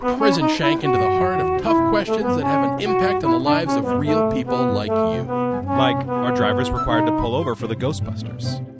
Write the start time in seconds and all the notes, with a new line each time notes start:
0.02 B3
0.17 C#4
0.38 D#4
0.59 E4
0.81 F#4
1.63 E4
2.05 A3
2.21 B3
2.40 C#4
2.84 F#4
3.21 E4
3.42 D4
3.63 C#4
3.83 B3
4.04 A3
4.44 B3
4.84 A3
5.26 B3
5.64 C#4
6.05 B3
6.86 D#4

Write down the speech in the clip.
prison shank into the heart of tough questions that have an impact on the lives of real people like you. Like, are drivers required to pull over for the Ghostbusters?